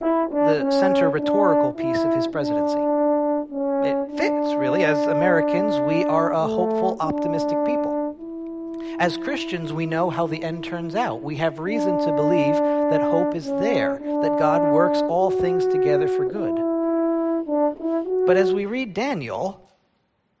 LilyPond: \new Staff \with { instrumentName = "horn" } { \time 4/4 \tempo 4 = 103 e'8 d'8 cis'4 d'4 e'4 | d'2 cis'4 d'4~ | d'2. a4 | d'2 e'2~ |
e'1 | d'2. cis'4 | d'2 fis'2 | e'2 d'8 e'8 fis'4 | }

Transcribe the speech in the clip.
the center rhetorical piece of his presidency. It fits, really. As Americans, we are a hopeful, optimistic people. As Christians, we know how the end turns out. We have reason to believe that hope is there, that God works all things together for good. But as we read Daniel,